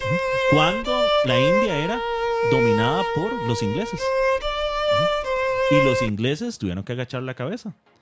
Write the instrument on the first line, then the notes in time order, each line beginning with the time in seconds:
violin
0.00 C5
0.84 D5
1.28 C5
1.68 A#4
3.98 C5
4.41 D5
5.24 C5